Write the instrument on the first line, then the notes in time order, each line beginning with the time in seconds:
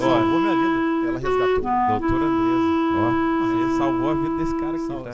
clarinet
0.00 E4
1.21 F#4
1.61 B3
1.99 E4